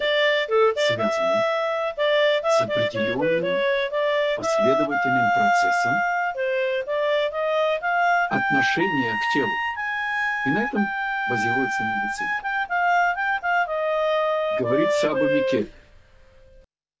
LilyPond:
\new Staff \with { instrumentName = "clarinet" } { \time 4/4 \tempo 4 = 123 d''4 a'8 d''8 e''2 | d''4 e''8 d''8 cis''8 b'8 cis''4 | d''4 e''4 f''2~ | f''4 c''4 d''4 dis''4 |
f''4 g''4 ais''2 | gis''2 g''2~ | g''4 gis''8 g''8 f''4 g''8 f''8 | dis''2 d''4 c''4 | }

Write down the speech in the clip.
связаны с определенным последовательным процессом отношения к телу. И на этом базируется медицина. Говорит Саба Микель.